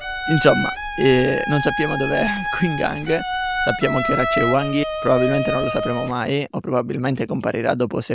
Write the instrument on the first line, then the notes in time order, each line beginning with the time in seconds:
violin
0.00 F#5
0.76 G#5
3.06 F#5
3.80 E5
4.57 D#5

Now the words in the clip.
Insomma, eh, non sappiamo dov'è Queen Gang, Sappiamo che ora c'è Wang probabilmente non lo sapremo mai o probabilmente comparirà dopo sei